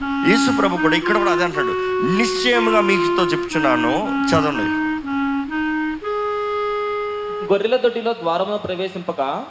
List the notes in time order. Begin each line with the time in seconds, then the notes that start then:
0.00 C#4
0.74 D#4
1.01 F4
1.51 F#4
2.52 F4
3.49 D#4
4.00 C#4
4.50 D#4
5.01 C#4
5.47 D#4
6.01 G#4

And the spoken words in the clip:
యేసు ప్రభు కూడా ఇక్కడ కూడా అదే అంటాడు. నిశ్చయముగా మీతో చెప్తున్నాను చదవండి. గొర్రెల దొడ్డిలో ద్వారమును ప్రవేశింపక